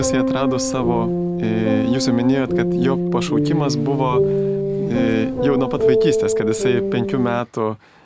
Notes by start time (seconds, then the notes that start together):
0.00 C4
0.82 F3
1.63 C4
2.47 F3
3.27 D3
4.11 G3
4.94 C4
5.36 B3
5.78 A3
6.59 G3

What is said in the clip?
jisai atrado savo, e, jūs jau minėjot, kad jo pašaukimas buvo e, jau nuo pat vaikystės, kad jisai penkių metų